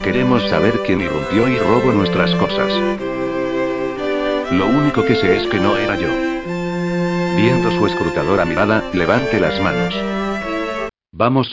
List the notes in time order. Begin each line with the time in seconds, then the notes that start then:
0.00 G3 G4 B4 D5
0.98 C4 C5 E5
1.23 B3
1.48 A3 A4
1.73 G3
1.96 F3 D5
2.47 G3 G4 B4
2.72 F4
2.97 C3 E4 G4 C5
3.96 B3 D4 D5
4.44 C4 E5
4.93 A3 A4 F5
5.21 F4
5.44 A#3 D5 G5
5.91 C4 E4 C5
6.43 F3 F4 A5
7.92 F4
8.15 E4
8.43 D4 D5
8.68 C4
8.90 A#3 G4 G5
9.15 A3 A4
9.42 G3 A#4 F5
9.67 F3 A4
9.90 G3 A#4 E5
10.16 G4
10.40 A3 E4 C#5
10.70 A4
10.78 G4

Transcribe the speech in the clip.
queremos saber quién irrumpió y robó nuestras cosas. Lo único que sé es que no era yo. Viendo su escrutadora mirada, levante las manos. Vamos,